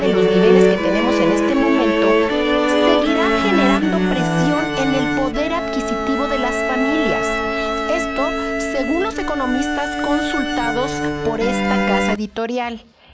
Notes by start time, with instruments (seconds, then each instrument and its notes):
0.00 cello F#3, viola F#4, violin A4 D5
0.76 cello G#3, viola E4, violin B4
1.53 cello A3, violin A4 C#5
2.28 cello B3, viola D4, violin D5
2.68 violin G#4
3.03 cello A3, viola C#4, violin A4 E5
3.42 cello G3
3.80 cello F#3, viola D4, violin F#5
4.15 cello E3
4.59 cello D3
5.33 cello A3, viola C#4, violin E5
9.12 cello D4, viola D4, violin F#5
10.63 cello D3
11.39 cello G3, violin B4 F5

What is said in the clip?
de los niveles que tenemos en este momento, seguirá generando presión en el poder adquisitivo de las familias. Esto según los economistas consultados por esta casa editorial.